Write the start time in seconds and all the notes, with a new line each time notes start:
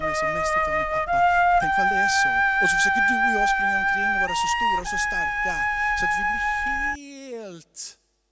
0.00 D#5
1.07 F5
1.60 G5
4.26 A#5
4.84 G#5